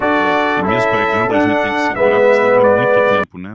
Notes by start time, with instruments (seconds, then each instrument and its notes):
0.00 tuba D4, trombone F#4, horn A4, trumpet D5
0.63 tuba C#4, trombone E4, trumpet E5
1.29 tuba D4, trombone D4, trumpet F#5
1.95 tuba G#3, trombone B3, horn B4, trumpet E5
2.62 trumpet D5